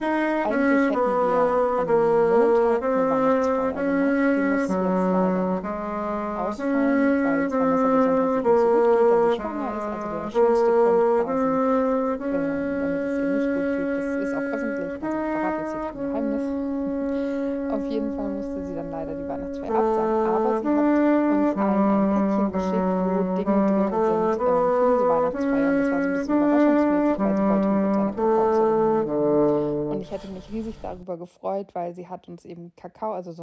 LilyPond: \new Staff \with { instrumentName = "bassoon" } { \time 4/4 \tempo 4 = 64 dis'8 cis'8 b4 ais4 c'4 | cis'4 fis4 gis4 cis'4 | c'4 ais4 gis4 ais4 | c'4 cis'2. |
dis'4 cis'2.~ | cis'4 a4 d'4 g4 | fis4 g8 a8 b4 cis'4 | d'4 g4 a4 d4 | }